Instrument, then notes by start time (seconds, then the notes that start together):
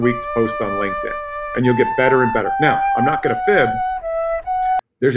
flute
0.00 D5
1.62 A5
2.43 G5
3.20 F#5
4.01 E5
4.44 F#5